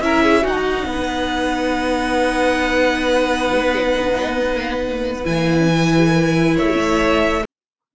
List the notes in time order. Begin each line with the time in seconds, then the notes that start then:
0.00 C#4 E4 A#4 E5
0.23 G#4
0.42 D#4 F#4 F#5
0.86 B3
0.93 B4
5.23 E3 E4 G#5
6.55 A3 C#5 E5